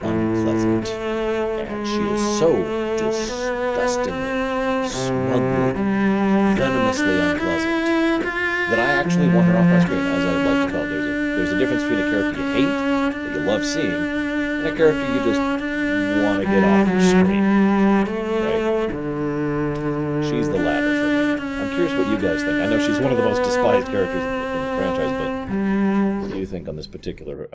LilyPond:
\new Staff \with { instrumentName = "cello" } { \time 4/4 \tempo 4 = 73 a,4 a4 gis4 a4 | b4 c'4 c4 g4 | c'8 d'8 e'4 f'4 f4 | cis'4 d'2 cis'4 |
d'2 cis'4 d'4 | g8 fis8 g4 a4 d4~ | d4 d'4 cis'4 d'4 | b4 c'2 g4 | }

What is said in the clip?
unpleasant, and she is so disgustingly, smugly, venomously unpleasant that I actually want her off my screen, as I like to call it. There's a there's a difference between a character you hate but you love seeing, and a character you just want to get off your screen, right? She's the latter for me. I'm curious what you guys think. I know she's one of the most despised characters in the in the franchise, but what do you think on this particular